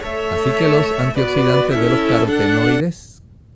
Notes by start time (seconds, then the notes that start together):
0.00 A3 A4 C#5 E5
1.14 B3 F#4 B4 D5
1.70 C#4 E4 A4 E5
2.27 D4 F#5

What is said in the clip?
Así que los antioxidantes de los carotenoides